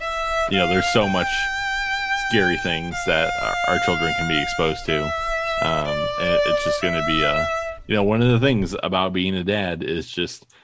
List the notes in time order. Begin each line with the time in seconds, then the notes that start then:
0.00 E5
0.52 F5
1.00 G5
2.91 F5
4.87 E5
5.85 D5
6.81 E5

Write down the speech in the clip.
you know, there's so much scary things that our, our children can be exposed to, um, and it's just going to be a, you know, one of the things about being a dad is just